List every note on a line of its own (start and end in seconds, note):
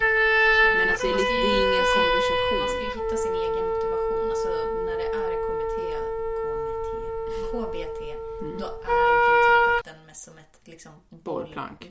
0.00 0.98 A4
0.99 2.96 B4
2.96 8.86 A4
8.87 9.81 A#4